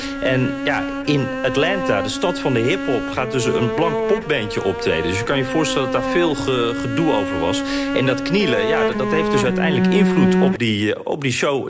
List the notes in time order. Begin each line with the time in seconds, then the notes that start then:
0.00 C#4
1.05 C4
2.11 C#4
3.17 A3
4.22 A#3
5.28 C4
6.32 C#4
8.40 A3
8.92 G#3
9.47 F#3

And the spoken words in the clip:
En ja, in Atlanta, de stad van de hip-hop, gaat dus een blank popbandje optreden. Dus je kan je voorstellen dat daar veel ge, gedoe over was. En dat knielen, ja, dat, dat heeft dus uiteindelijk invloed op die, op die show